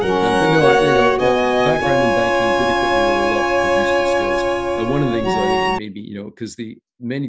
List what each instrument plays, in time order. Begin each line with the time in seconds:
0.00 tuba F#3, saxophone C#4, violin A#4 F#5
0.58 tuba A#3, saxophone F#4, violin C#5
1.18 tuba B3, violin D#5 G#5
1.77 tuba C#4, saxophone F4, violin C#5
5.20 tuba F#3, saxophone F#4, violin A#5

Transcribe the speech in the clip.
Um, but no, I, you know, background in banking did equip me with a lot of useful skills. Uh, one of the things I think it made me, you know, because the many